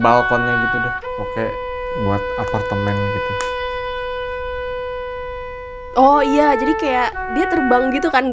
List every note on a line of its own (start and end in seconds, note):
0.00 1.01 F#4
1.02 6.10 B4
6.12 7.13 A4
7.13 8.14 F#4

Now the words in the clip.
balkonnya gitu dah oke buat apartemen gitu. Oh iya, jadi kayak dia terbang gitu kan.